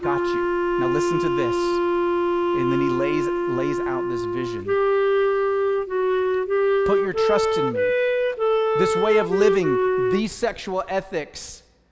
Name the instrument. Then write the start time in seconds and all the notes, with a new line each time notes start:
clarinet
0.00 F4
4.65 G4
5.87 F#4
6.46 G4
7.13 A4
7.73 B4
8.37 A4
9.28 G4
9.59 F#4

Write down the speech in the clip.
got you. Now listen to this. And then he lays, lays out this vision. Put your trust in me. This way of living, these sexual ethics,